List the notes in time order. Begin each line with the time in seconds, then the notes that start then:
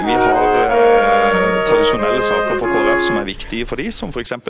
0.00 D#4 F#4 A#4 F#5
0.34 G#4 C5
0.66 A#3 A#4 C#5 F5
1.00 G#3
1.31 F#3 D#5
1.66 D#3
1.96 G#3 G#4 C5
2.46 F#4
2.60 C#3 F4 G#4 C#5